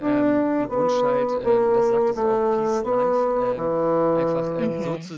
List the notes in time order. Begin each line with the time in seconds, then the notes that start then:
0.00 D4
0.68 B3
1.43 A#3
2.15 A3
2.83 B3
3.56 E3